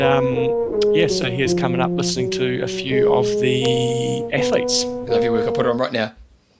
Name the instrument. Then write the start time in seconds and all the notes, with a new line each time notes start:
tuba
0.00 B3
0.35 A#3
0.71 G#3
1.07 F#3
1.44 F3
2.15 F#3
2.89 G#3
3.61 A#3
4.35 B3
5.08 A#3